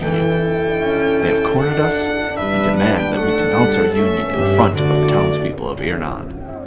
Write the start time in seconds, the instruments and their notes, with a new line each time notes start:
0.00 double bass E3, horn E4, viola A4, violin G5
0.78 double bass C#4
1.58 double bass D4, horn D4, violin F#5
2.36 double bass G3, viola B4, violin E5
2.76 violin F#5
2.96 violin G5
3.13 double bass A3, viola A4, violin F#5
3.58 double bass G3
3.93 double bass A3, horn C#4, violin E5
4.32 double bass G2, viola G4
4.73 double bass D3, horn A3, viola F#4, violin D5